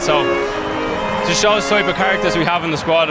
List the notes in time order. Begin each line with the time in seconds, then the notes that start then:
0.00 C#4 F4 G#4 C#5
0.49 C4 D#4 D#5
0.74 A#4
0.97 G#3 G#4 C5
1.47 C#4 C#5 F5
1.95 G#3 C5 D#5